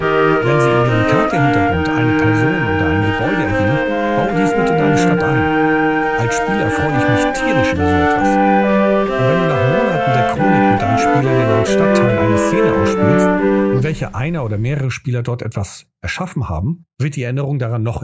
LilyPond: <<
  \new Staff \with { instrumentName = "flute" } { \time 4/4 \tempo 4 = 139 dis''4 d''4 dis''4 f''4 | g''1~ | g''4 f''2. | g''2~ g''8 f''8 g''4~ |
g''2 fis''4 g''4 | d''4 e''2 f''4 | g''4 f''4 e''4 d''4 | e''8 d''8 c''4 d''4 b'4 | }
  \new Staff \with { instrumentName = "clarinet" } { \time 4/4 ais'2~ ais'8 a'8 ais'4~ | ais'1 | c''2 ais'2~ | ais'1 |
d''4 c''4 a'4 b'4~ | b'4 c''2. | b'4 a'4 g'8 a'8 b'4~ | b'4 a'2 g'4 | }
  \new Staff \with { instrumentName = "clarinet" } { \time 4/4 g'4 f'4 dis'4 d'4 | dis'1~ | dis'2 d'8 c'8 d'4 | dis'1 |
d'4 dis'4 d'2 | g'2. a'4 | d'4 c'8 d'8 e'8 fis'8 g'8 f'8 | e'2 d'2 | }
  \new Staff \with { instrumentName = "cello" } { \time 4/4 dis4 ais4 c'4 ais4 | dis2. dis'8 d'8 | c'8 ais8 gis4 ais8 gis8 g8 f8 | dis2 dis'4. d'8 |
b4 c'4 d'4 g4~ | g4 c'4 b4 a4 | g4 a8 b8 c'4 g4 | gis4 a8 g8 fis4 g4 | }
>>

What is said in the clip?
Wenn sie in ihrem Charakterhintergrund eine Person oder ein Gebäude erwähnen, baue dies mit in deine Stadt ein. Als Spieler freue ich mich tierisch über so etwas. Und wenn du nach Monaten der Chronik mit deinen Spielern in einem Stadtteil eine Szene ausspielst, in welcher einer oder mehrere Spieler dort etwas erschaffen haben, wird die Erinnerung daran noch